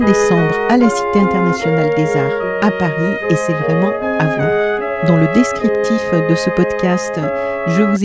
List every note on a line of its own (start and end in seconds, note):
0.00 0.82 G#3
0.00 0.37 G#4
0.00 0.37 B4
0.00 0.78 D#5
0.37 0.77 F#4
0.37 0.79 A#4
0.79 1.19 C#4
0.79 1.60 F4
0.79 1.59 G#4
0.79 2.39 F5
1.19 1.59 C4
1.59 2.02 A#3
1.59 3.20 A#4
1.59 3.19 C#5
2.02 2.40 G#3
2.39 3.20 F#3
2.39 3.99 D#5
3.20 3.59 G#3
3.20 7.97 G#4
3.20 3.60 C5
3.59 3.99 A#3
3.59 3.98 C#5
3.98 4.40 C4
3.98 4.78 D#5
3.98 4.39 G#5
4.39 4.78 G#3
4.39 4.79 F#5
4.78 5.58 C#4
4.78 5.60 C#5
4.78 5.59 E5
5.59 7.20 G#3
5.59 7.20 C5
5.59 7.19 D#5
7.20 7.97 C#4
7.20 7.97 C#5
7.20 7.97 E5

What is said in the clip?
décembre à la Cité internationale des arts à Paris et c'est vraiment à voir. Dans le descriptif de ce podcast, je vous